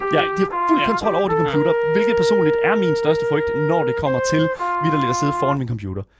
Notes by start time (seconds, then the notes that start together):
0.00 G4
0.51 F4
1.04 G4
1.27 A4
1.52 A#4
4.05 C5
4.58 F4